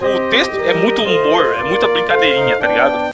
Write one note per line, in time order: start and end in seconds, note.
0.00 0.51 C4
0.00 1.04 G4
0.00 0.52 C5
0.00 1.57 D#5
0.51 1.03 G3
0.51 1.03 A#4
1.03 1.57 A3
1.03 2.35 F4
1.03 1.55 C5
1.57 2.09 A#3
1.57 2.09 A#4
1.57 2.09 D5
2.09 2.61 A3
2.09 2.59 C5
2.09 2.61 F5
2.35 2.60 D#4
2.59 3.12 B3
2.59 3.12 D4
2.59 3.12 D5
2.59 3.12 G5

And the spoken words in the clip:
O texto é muito humor, é muita brincadeirinha, tá ligado?